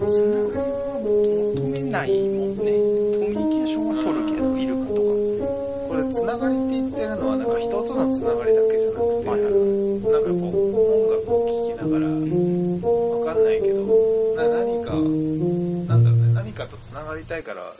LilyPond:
\new Staff \with { instrumentName = "tuba" } { \time 4/4 \tempo 4 = 117 gis4 cis'4 gis4 cis4 | g4 gis4. dis'4.~ | dis'8 c'4 gis4 cis'4 c'8 | ais8 c'4 cis'8 c'8 ais4 c'8 |
ais8 a4 ais8 gis8 g4 a8 | f8 g8 a4 ais4 dis4 | f4 ais4 a8 g8 a4 | ais4 dis4 f4 ais,4 | }